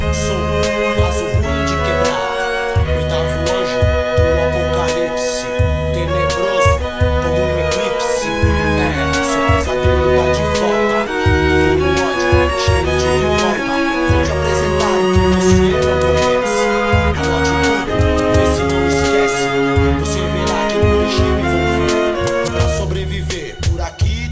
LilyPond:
<<
  \new Staff \with { instrumentName = "violin" } { \time 4/4 \tempo 4 = 84 dis''2 e''4 fis''4 | dis''1~ | dis''8 cis''4 dis''2 gis''8~ | gis''8 fis''8 e''8 dis''4. e''8 fis''8~ |
fis''8 gis''4 ais''8 gis''16 ais''16 gis''4. | ais''2 dis''4 f''4 | fis''4 dis''4 f''2 | dis''2 f''8 dis''8 cis''8 dis''8 | }
  \new Staff \with { instrumentName = "violin" } { \time 4/4 c''2 cis''2 | b'1~ | b'8 cis''4 b'2~ b'8~ | b'8 cis''4 b'2 ais'8~ |
ais'8 cis''4. dis''4 cis''4~ | cis''2 b'2 | ais'4 gis'2.~ | gis'8 ais'8 gis'8 fis'8 f'2 | }
  \new Staff \with { instrumentName = "viola" } { \time 4/4 gis'2. fis'4~ | fis'1~ | fis'2.~ fis'8 e'8 | dis'8 cis'4 fis'4 gis'4 fis'8~ |
fis'4 f'8 fis'4. e'4 | fis'2. gis'4 | cis'4 dis'4 cis'2~ | cis'4 c'2 ais4 | }
  \new Staff \with { instrumentName = "cello" } { \time 4/4 gis2 cis'8 b8 ais4 | b1~ | b8 ais4 b4 ais4 gis8~ | gis8 ais4 b4 gis4 dis'8~ |
dis'8 cis'8 b8 ais8 b8 gis8 cis'8 b8 | ais8 gis8 fis4 b4 gis4 | ais4 c'4 cis'4 cis4 | gis2 a4 ais4 | }
>>